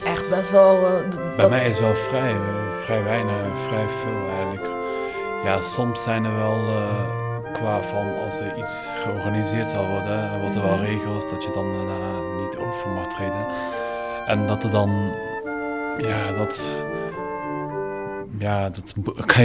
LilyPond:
<<
  \new Staff \with { instrumentName = "trumpet" } { \time 4/4 \tempo 4 = 105 d''2 e''2 | d''2 c''2 | f''2 d''2~ | d''4 g''2 f''4 |
g''2. ais''4~ | ais''2 a''2 | g''2 a''4 f''4 | e''4 d''4 c''4 b'4 | }
  \new Staff \with { instrumentName = "horn" } { \time 4/4 b'2 c''2~ | c''4 b'4 g'2 | f'8 g'8 a'4 ais'2~ | ais'1~ |
ais'2. dis''8 cis''8 | c''2. d''4~ | d''4 c''8 ais'8 a'2~ | a'8 g'8 fis'8 g'8 a'8 fis'8 g'4 | }
  \new Staff \with { instrumentName = "trombone" } { \time 4/4 g'2. a'4~ | a'4 g'8 f'8 e'4. d'8 | c'4 f'2.~ | f'4 dis'2~ dis'8 d'8 |
dis'2~ dis'8 f'8 g'4~ | g'2 f'2~ | f'4 e'2 d'4 | cis'4 a4 d'2 | }
  \new Staff \with { instrumentName = "tuba" } { \time 4/4 g2 c'8 b8 a8 g8 | f4 g4 c4 c'8 ais8 | a4 g8 f8 ais2 | ais,4 dis8 f8 g8 dis8 ais4 |
dis2. dis'4 | e'2 f'8 e'8 d'8 c'8 | ais4 c'4 cis'4 d'4 | a4 d8 e8 fis8 d8 g4 | }
>>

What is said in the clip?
echt best wel... eh, Bij dat- mij is wel vrij, eh, vrij weinig, vrij veel eigenlijk. Ja, soms zijn er wel eh, qua van als er iets georganiseerd zal worden, worden er wel Mhm. regels dat je dan daar niet over mag treden. En dat er dan, ja, dat, ja, dat kan